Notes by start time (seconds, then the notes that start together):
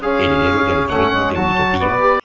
0.00 C#4 G#4 C#5 F5
0.89 A3 C#4 F#5
1.12 G#3
1.34 F#3 F#4 A5
1.78 B3 B4 D5
1.99 G4